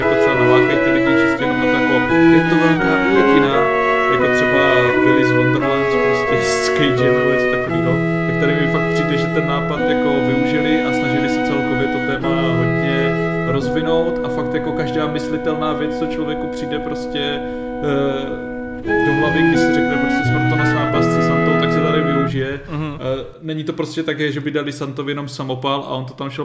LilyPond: <<
  \new Staff \with { instrumentName = "trumpet" } { \time 4/4 \tempo 4 = 86 e''2 fis''4 gis''4 | fis''4 e''4 dis''4 b'4 | e''2 dis''4 e''4~ | e''2 fis''2~ |
fis''4. e''2 fis''8~ | fis''1~ | fis''2. gis''4 | fis''4.~ fis''16 e''2~ e''16 | }
  \new Staff \with { instrumentName = "trumpet" } { \time 4/4 b'4. ais'8 b'2 | ais'8 c''8 cis''4 b'2 | cis''2 b'2~ | b'1~ |
b'1~ | b'1~ | b'1~ | b'4. a'8 gis'2 | }
  \new Staff \with { instrumentName = "viola" } { \time 4/4 gis'8 fis'8 e'4 dis'4 e'8 dis'8 | cis'4 fis'2. | gis'4 fis'2 gis'4~ | gis'2 dis'2~ |
dis'4. gis'2 dis'8~ | dis'1~ | dis'2. e'4~ | e'8 cis'8 dis'4 b2 | }
  \new Staff \with { instrumentName = "tuba" } { \time 4/4 e'8 dis'8 cis'4 b4 e4 | fis8 gis8 ais4 b8 cis'8 dis'4 | cis'8 b8 ais4 b4 e4~ | e2 b2~ |
b4. e2 b8~ | b1~ | b2. gis8 e8 | b4 b,4 e2 | }
>>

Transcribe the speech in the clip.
jako třeba nalákají ty lidi čistě jenom na to jako je to velká ujetina, jako třeba Willy's Wonderlands prostě s Cagem nebo něco takového, tak tady mi fakt přijde, že ten nápad jako využili a snažili se celkově to téma hodně rozvinout a fakt jako každá myslitelná věc, co člověku přijde prostě uh, do hlavy, když se řekne prostě smrtonosná pasce Santou, tak se tady využije. Mm-hmm. Není to prostě tak, že by dali Santovi jenom samopal a on to tam šel